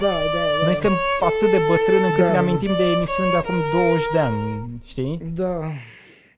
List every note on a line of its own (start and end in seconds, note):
0.00 0.81 D5
0.83 1.21 C#5
1.21 2.63 A4
2.65 3.06 D5
3.07 3.43 C#5
3.43 4.65 A#4